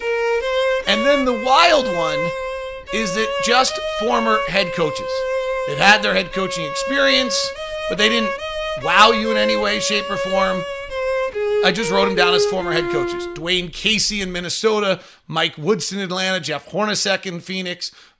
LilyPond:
\new Staff \with { instrumentName = "violin" } { \time 4/4 \tempo 4 = 143 ais'4 c''4 cis''4 c''4~ | c''2~ c''8. cis''4~ cis''16~ | cis''8. dis''4 cis''4 c''4~ c''16~ | c''2. cis''4~ |
cis''2 dis''4 cis''4 | dis''4 cis''4 c''4 cis''4~ | cis''2 c''4 gis'4 | ais'4 gis'4 f'2 | }